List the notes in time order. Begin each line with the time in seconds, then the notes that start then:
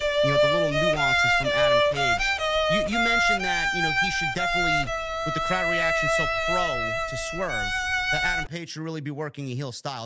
0.00 D5
0.71 D#5
0.96 F5
1.44 D5
1.95 F5
2.19 G5
2.38 D#5
2.91 F5
3.39 G5
4.37 F5
4.86 E5
7.48 F#5